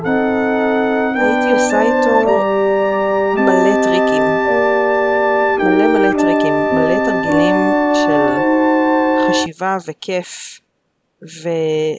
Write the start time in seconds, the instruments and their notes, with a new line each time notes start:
0.00 tuba C4, trombone D#4, horn A4, trumpet F#5
1.14 tuba B3, trombone D4, horn B4, trumpet G5
1.69 horn C5, trumpet A5
2.23 tuba G3, trombone G4, horn D5, trumpet A#5
3.35 tuba C4, horn D#5, trumpet A5
4.45 tuba A#3, horn D5
5.57 tuba D#4, horn A#4, trumpet G5
6.12 tuba D4, horn D#5, trumpet A5
6.70 tuba C4
7.25 tuba D4, trombone F#4, horn D5
8.34 tuba D#4, horn C5